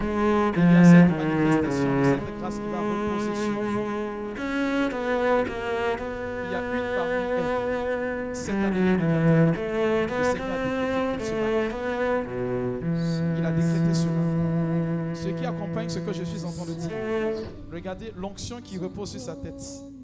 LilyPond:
\new Staff \with { instrumentName = "cello" } { \time 4/4 \tempo 4 = 110 gis4 f4 dis4 cis4 | gis1 | cis'4 b4 ais4 b4~ | b2.~ b8 g8 |
fis8 e4 a4 b8 c'4~ | c'8 a4 b4 b,4 e8~ | e1~ | e2. a4 | }